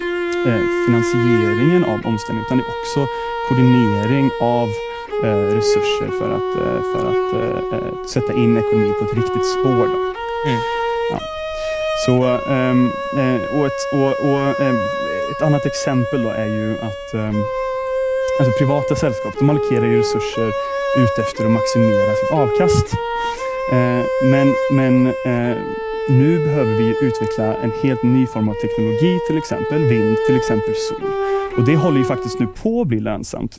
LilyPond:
\new Staff \with { instrumentName = "violin" } { \time 4/4 \tempo 4 = 59 f'2 ais'2~ | ais'4 gis'4 fis'2 | gis'4 fis'4 ais'4 dis''4 | cis''1~ |
cis''4 c''2 gis'4 | cis''4 c''4 gis'8 ais'8 c''4~ | c''4 a'2. | ais'4 a'4. g'8 fis'4 | }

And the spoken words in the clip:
uh, finansieringen av omstillingen, utan det är också koordinering av uh, resurser för att, för att sätta in ekonomin på ett riktigt spår. Då. Mm. Ja. Så, um, och ett, och, och, ett, annat exempel då är ju att alltså privata sällskap de allokerar resurser ut efter att maximera sitt avkast. Eh, men men eh, nu behöver vi utveckla en helt ny form av teknologi, till exempel vind, till exempel sol. Och Det håller ju faktiskt nu på att bli lönsamt.